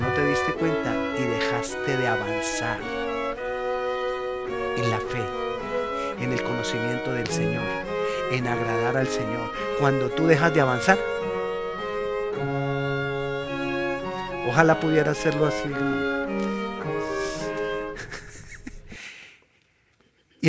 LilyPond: <<
  \new Staff \with { instrumentName = "oboe" } { \time 4/4 \tempo 4 = 107 d''4 e''2 fis''4 | gis''4 fis''8 e''8 dis''2 | cis''4 dis''4 e''4 fis''4~ | fis''4 gis''4 dis''4 cis''4 |
dis''2 f''2 | dis''2 f''2 | gis''4 ais''8 gis''8 fis''4 gis''8 fis''8 | f''4 dis''4 cis''4 c''4 | }
  \new Staff \with { instrumentName = "violin" } { \time 4/4 b'4 a'8 b'8 cis''4 b'4~ | b'4 cis''4 b'2 | cis''4 b'2 ais'4~ | ais'4 gis'8 ais'8 c''4 ais'4 |
gis'8 ais'8 c''4 cis''2~ | cis''4 c''4 cis''2~ | cis''2. c''4 | gis'4 ais'4 gis'8 g'8 gis'4 | }
  \new Staff \with { instrumentName = "horn" } { \time 4/4 fis'4 e'4 a'4 fis'4 | e'8 dis'8 cis'4 fis'2~ | fis'2 b8 cis'8 dis'4~ | dis'4 cis'4 gis'8 fis'8 f'4 |
dis'4 gis'2 ais'4~ | ais'4 gis'2. | f'4 fis'8 f'8 dis'8 cis'8 dis'4 | cis'4. ais8 dis'2 | }
  \new Staff \with { instrumentName = "double bass" } { \time 4/4 b4 cis'2 dis'4 | e'4 ais4 b2 | ais4 b8 ais8 gis4 fis4~ | fis4 e8 fis8 gis4 ais4 |
c'4 gis4 cis'8 c'8 ais8 gis8 | fis4 gis4 cis2 | cis'4 fis4 gis2 | cis'4 g4 dis4 gis4 | }
>>